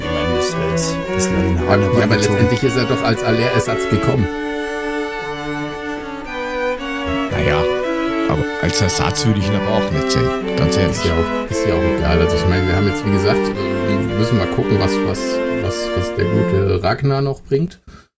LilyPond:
<<
  \new Staff \with { instrumentName = "violin" } { \time 4/4 \tempo 4 = 115 d''4 cis''2 b'4 | fis''2 d''4 e''4 | fis''1 | g''4 fis''8 e''8 d''4 e''4 |
fis''2 d''4 e''4 | d''4 e''4 c''4 d''4 | f''4 ais'4 c''4 d''4 | ais'4 c''4 d''4 c''4 | }
  \new Staff \with { instrumentName = "violin" } { \time 4/4 cis''8 b'4. ais'4 fis'4 | b'4 cis''4 b'4 a'4~ | a'1 | b'4 cis''4 b'4. a'8~ |
a'2 b'4 g'4 | a'4 b'4 a'2~ | a'4 g'4 f'2 | g'4 f'2. | }
  \new Staff \with { instrumentName = "viola" } { \time 4/4 d'8 fis'8 g'8 cis'8 fis'8 e'8 d'4~ | d'4 cis'4 fis'8 g'8 fis'8 e'8 | d'1~ | d'4 cis'4 fis'4 e'4 |
d'2. c'4~ | c'4 b4 e'4 a4 | d'2 c'4 ais8 c'8 | d'4 c'4 ais4 a4 | }
  \new Staff \with { instrumentName = "cello" } { \time 4/4 b4 e4 fis4 b,4 | b4 ais4 b4 cis'4 | d'2 d4 d'8 cis'8 | b4 ais4 b4 cis'4 |
d'4 d4 g4 c'4 | fis4 gis4 a8 g8 f8 e8 | d4 g4 a4 ais4 | g4 a4 ais4 f4 | }
>>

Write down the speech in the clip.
Ich meine, das wäre jetzt ein bisschen an den Ja, Haaren ja, aber herbeigezogen. letztendlich ist er doch als Alea-Ersatz gekommen. Naja, aber als Ersatz würde ich ihn aber auch nicht sehen, ganz ehrlich. Ist ja auch, ist ja auch egal. Also ich meine, wir haben jetzt, wie gesagt, ähm, müssen mal gucken, was, was, was, was der gute Ragnar noch bringt.